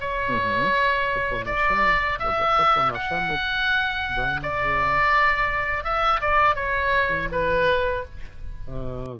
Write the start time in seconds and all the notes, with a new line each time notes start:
0.00 C#5
1.45 D5
2.19 E5
2.94 F#5
4.43 D5
5.84 E5
6.21 D5
6.55 C#5
7.31 B4